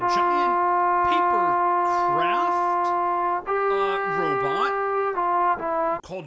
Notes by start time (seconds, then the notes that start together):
0.00 F4
3.46 G4
5.15 F4
5.58 E4